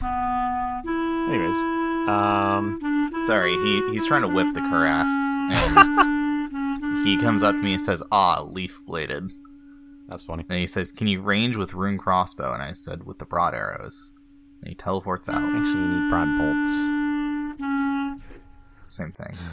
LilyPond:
\new Staff \with { instrumentName = "clarinet" } { \time 4/4 \tempo 4 = 106 b4. e'2~ e'8~ | e'4 d'8 e'8 fis'4 e'8 d'8 | cis'2 d'4. cis'8 | d'2 cis'2~ |
cis'1~ | cis'1~ | cis'2. d'4~ | d'2. cis'4 | }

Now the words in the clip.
Anyways, um, Sorry, he he's trying to whip the Kurasks, and he comes up to me and says, "Ah, leaf bladed." that's funny. And he says, "Can you range with rune crossbow?" And I said, "With the broad arrows." And he teleports out. Actually, you need broad bolts. Same thing.